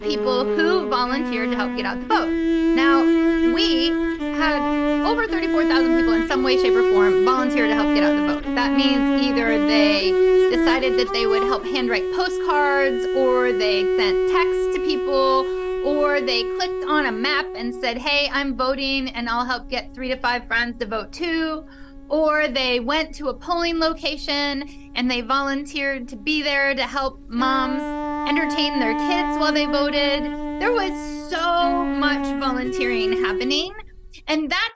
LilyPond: \new Staff \with { instrumentName = "viola" } { \time 4/4 \tempo 4 = 57 gis4 b4 e'2 | d'4 e'4 fis'4 d'4 | cis'4 d'8 fis'8 e'16 fis'16 g'8 fis'4~ | fis'1~ |
fis'4 cis'2.~ | cis'1~ | cis'2 d'2~ | d'2 cis'4 fis'4 | }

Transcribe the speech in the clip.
people who volunteered to help get out the vote now, we had over 34,000 people in some way, shape, or form volunteer to help get out the vote. That means either they decided that they would help handwrite postcards, or they sent texts to people, or they clicked on a map and said, Hey, I'm voting and I'll help get three to five friends to vote too. Or they went to a polling location and they volunteered to be there to help moms entertain their kids while they voted there was so much volunteering happening. And that